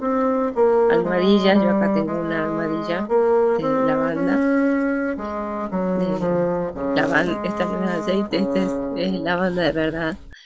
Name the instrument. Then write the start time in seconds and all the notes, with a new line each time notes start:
bassoon
0.00 C4
0.55 A#3
1.03 G#3
1.52 G3
2.06 G#3
3.08 A#3
3.60 C4
4.13 C#4
5.17 G#3
5.70 F#3
6.19 F3
6.74 C#3
7.25 G#3
8.29 C#3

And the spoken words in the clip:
almohadillas, yo acá tengo una almohadilla de lavanda, de lavanda, esta no es aceite, esta es, es lavanda de verdad,